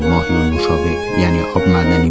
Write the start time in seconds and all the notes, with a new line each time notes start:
0.00 A#3 C#4 C#5 F#5
0.25 D#4
0.50 G#3 F4 G#5
1.06 D#4 C5
1.52 A#3 C#4 A#4 F#5
1.79 C4 D#4